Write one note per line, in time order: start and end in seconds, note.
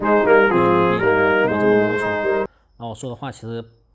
0.00 0.24 G#3
0.00 0.49 D#4
0.00 0.26 C5
0.24 0.49 G3
0.24 0.49 A#3
0.24 0.50 A#4
0.49 0.99 F3
0.49 1.00 C4
0.49 0.99 F4
0.49 0.99 G#4
0.99 1.48 G3
0.99 1.50 A#3
0.99 1.98 D#4
0.99 1.47 A#4
1.47 2.22 G#3
1.47 1.99 G#3
1.47 2.46 C5
1.98 2.46 D#4
1.98 2.23 G#4
2.22 2.46 G3
2.22 2.46 A#4